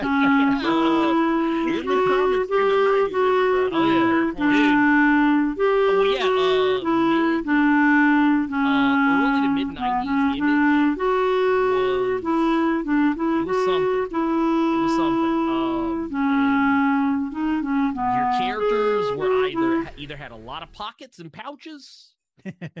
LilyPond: \new Staff \with { instrumentName = "clarinet" } { \time 4/4 \tempo 4 = 97 cis'4 e'2 fis'4 | g'4 fis'4 e'4 d'4~ | d'4 g'4 fis'4 e'4 | d'4.~ d'16 cis'2 b16~ |
b16 cis'8 d'4 fis'2 e'16~ | e'8. d'8 e'8 fis'4 e'4~ e'16~ | e'2 cis'2 | dis'8 cis'8 b4 gis'4 fis'8 e'8 | }